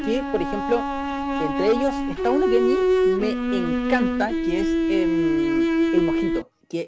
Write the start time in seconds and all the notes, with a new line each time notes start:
0.00 C#4
2.17 F#4
3.19 B3
4.30 E4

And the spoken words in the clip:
Que, por ejemplo, entre ellos está uno que a mí me encanta, que es em, el mojito, que